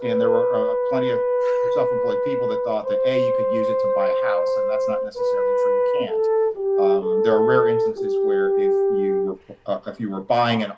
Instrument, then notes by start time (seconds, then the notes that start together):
horn
0.00 B4
2.83 C5
5.15 B4
6.07 A4
6.55 G4
7.01 A4
7.96 G4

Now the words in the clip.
And there were uh, plenty of self-employed people that thought that a you could use it to buy a house, and that's not necessarily true. You can't. Um, there are rare instances where if you were uh, if you were buying an